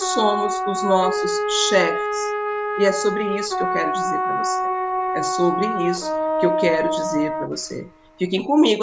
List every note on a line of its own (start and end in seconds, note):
0.00 1.00 F#4
1.02 3.50 G#4
3.50 6.00 F#4
6.01 7.51 D#4